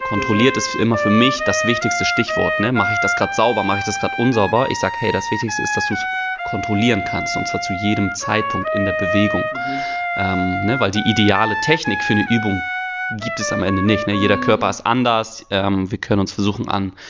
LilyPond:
\new Staff \with { instrumentName = "trumpet" } { \time 4/4 \tempo 4 = 132 c''2 d''4 dis''4 | f''4 dis''4 f''4 g''4~ | g''4. gis''8 ais''2 | gis''4 fis''4 f''2~ |
f''2 cis''4 dis''4~ | dis''4 f''2. | fis''4 a''4 gis''4 fis''4~ | fis''4 e''8 d''8 cis''8 d''8 cis''4 | }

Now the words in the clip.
Kontrolliert ist immer für mich das wichtigste Stichwort. Ne? Mache ich das gerade sauber, mache ich das gerade unsauber? Ich sage, hey, das Wichtigste ist, dass du es kontrollieren kannst und zwar zu jedem Zeitpunkt in der Bewegung. Mhm. Ähm, ne? Weil die ideale Technik für eine Übung gibt es am Ende nicht. Ne? Jeder mhm. Körper ist anders. Ähm, wir können uns versuchen, an